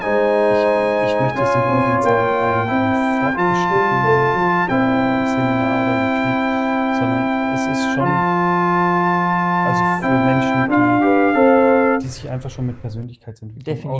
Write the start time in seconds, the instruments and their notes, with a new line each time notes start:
0.00 tuba G#3, trombone D#4, horn C5, trumpet G#5
1.34 tuba C#4, trombone F4, horn C#5
1.68 tuba C4
2.03 tuba A#3, trumpet G5
2.67 tuba C4, trombone E4, horn C5
3.34 tuba F3, trombone F4, trumpet A5
3.69 tuba G3
4.03 tuba A3
4.33 tuba F3
4.68 tuba C4, trombone E4, trumpet G5
7.99 tuba F3, trombone F4, trumpet A5
10.01 tuba C4, trombone E4, trumpet G5
10.67 tuba D4, trombone F4, trumpet F5
11.01 trombone G4, horn B4
11.34 tuba C4, trombone A4, horn C5